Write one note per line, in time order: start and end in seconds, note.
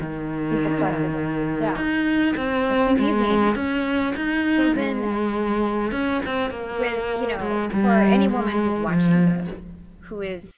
0.00 1.75 D#3
1.75 2.34 D#4
2.36 2.96 C4
2.98 3.55 G#3
3.55 4.14 C#4
4.16 4.75 D#4
4.76 5.91 G#3
5.91 6.21 C#4
6.26 6.50 C4
6.50 7.39 A#3
7.40 7.69 G#3
7.72 8.29 G3
8.29 8.87 G#3
8.87 9.47 F3